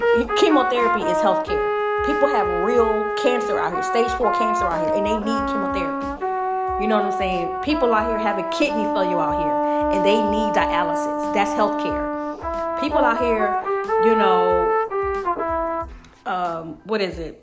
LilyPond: \new Staff \with { instrumentName = "trombone" } { \time 4/4 \tempo 4 = 121 ais'8 gis'8 fis'8 f'8 dis'4 gis'4~ | gis'2.~ gis'8 fis'8~ | fis'8 f'4 dis'4 cis'4.~ | cis'8 fis'2. e'8~ |
e'4. d'2~ d'8~ | d'1~ | d'4 e'4 d'8 e'8 fis'8 g'8 | a'2 g'8. f'16 e'4 | }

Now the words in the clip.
chemotherapy is health care. People have real cancer out here, stage four cancer out here, and they need chemotherapy. You know what I'm saying? People out here having kidney failure out here, and they need dialysis. That's health care. People out here, you know, um, what is it?